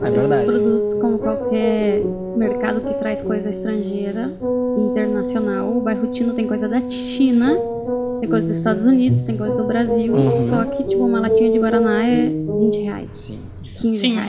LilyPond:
\new Staff \with { instrumentName = "tuba" } { \time 4/4 \tempo 4 = 149 gis2. cis'8 b8 | ais8 gis8 fis4 b4 cis'4 | fis2. b4~ | b1~ |
b2~ b8 ais4 b8~ | b8 e4 fis4 b,4 b8~ | b8 ais8 gis8 ais8 c'8 cis'8 g4 | a4 ais4 dis4 gis4 | }